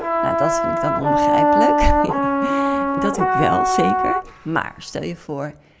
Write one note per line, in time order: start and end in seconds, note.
0.00 1.02 E4
1.02 2.08 D4
2.11 3.17 C#4
3.19 4.24 F#4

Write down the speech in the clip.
Nou, dat vind ik dan onbegrijpelijk. dat doe ik wel, zeker. Maar stel je voor,